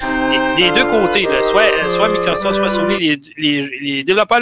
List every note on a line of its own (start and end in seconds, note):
0.00 0.58 C3
0.00 0.61 D#4
0.00 0.89 C5
0.00 0.59 G5
0.58 1.18 D3
0.58 1.21 F4
0.58 1.20 F5
0.91 1.19 B4
1.19 1.79 D#3
1.19 1.80 G4
1.19 2.39 C5
1.19 1.79 D#5
1.79 2.39 F3
1.79 2.40 G#4
1.79 2.98 D5
2.39 2.98 G3
2.39 2.70 G4
2.39 2.98 B4
2.70 2.98 F4